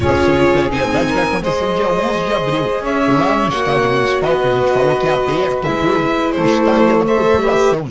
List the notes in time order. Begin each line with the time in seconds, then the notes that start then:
0.00 C#4 F4 G#4 C#5
0.69 C4 D#4 G#5
1.08 A#4
1.41 G#3 G#4 C5 D#5
2.81 C#4 C#5 E5
3.51 A#3 F#4 F#5
4.21 B3 B4 D#5
5.62 G#3 E4 E5
6.31 A4 C5
6.38 A3
7.05 A4 C5 E5
7.42 G4 B4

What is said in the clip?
da solidariedade, que vai acontecer no dia 11 de abril, lá no estádio municipal, que a gente falou que é aberto ao público. O estádio é da população,